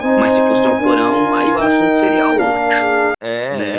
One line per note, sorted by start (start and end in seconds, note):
0.00 0.78 C4
0.00 0.82 D#4
0.00 0.79 C5
0.00 1.58 G#5
0.78 1.57 D4
0.78 1.61 F4
0.78 2.76 A#4
1.58 2.37 D#4
1.58 2.38 G5
2.37 3.14 A#3
2.37 3.14 D4
2.37 3.14 F5
2.79 3.14 G#4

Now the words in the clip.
mas se fosse um porão, aí o assunto seria outro. É, né?